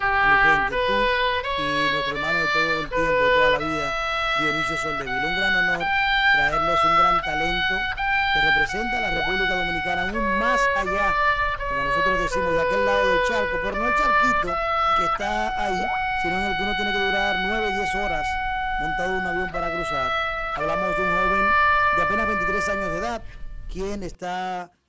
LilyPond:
\new Staff \with { instrumentName = "oboe" } { \time 4/4 \tempo 4 = 83 g'4 b'4 cis''4 d''4 | b'4 e''2 fis''4 | g''4 e''4 fis''4 g''4 | fis''2 cis''4 d''4 |
cis''4 b'2 d''4 | e''4 fis''2.~ | fis''2. e''4~ | e''8 d''2.~ d''8 | }